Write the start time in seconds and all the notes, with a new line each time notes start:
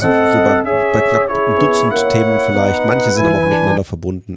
0.00 C4 A4 D#5 F#5
0.64 C#4 G#4 C#5 E5
1.27 E4 G#4 C#5
1.56 B3
1.90 A#3 C#5 F#5
2.53 B3 D#4 B4
3.14 E3 E4 G#5
3.48 D4